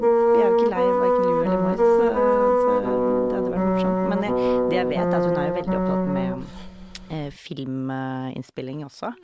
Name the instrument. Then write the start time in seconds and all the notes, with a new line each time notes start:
bassoon
0.00 A#3
0.74 B3
1.43 F#3
1.76 A#3
2.12 B3
2.81 B2
3.55 F#3
4.24 B2
4.93 F3
5.66 F#3